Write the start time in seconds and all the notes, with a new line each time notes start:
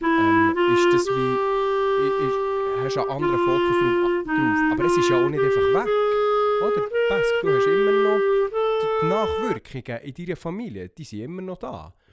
0.01 E4
0.54 F4
1.04 G4
3.19 F4
4.25 D#4
4.77 F4
5.34 G4
5.82 G#4
6.90 A#4
7.43 G4
8.50 A4